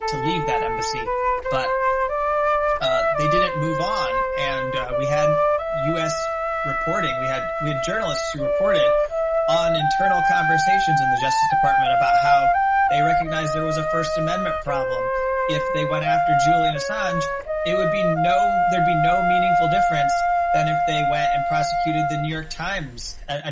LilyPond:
\new Staff \with { instrumentName = "flute" } { \time 4/4 \tempo 4 = 86 a'4. b'8 c''4 d''4 | e''8 d''8 c''2 d''4 | e''1 | d''4 e''4 g''2 |
a''8 g''8 f''4 g''8 f''8 dis''4~ | dis''4 c''2 f''4 | cis''4 dis''4 f''2~ | f''1 | }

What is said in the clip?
to leave that embassy, but uh, they didn't move on, and uh, we had U.S. reporting. We had we had journalists who reported on internal conversations in the Justice Department about how they recognized there was a First Amendment problem. If they went after Julian Assange, it would be no there'd be no meaningful difference than if they went and prosecuted the New York Times, a